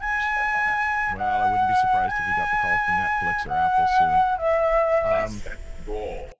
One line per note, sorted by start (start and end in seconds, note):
0.00 1.15 G#5
1.17 2.07 F#5
2.07 3.45 G#5
3.47 4.38 F#5
4.38 5.29 E5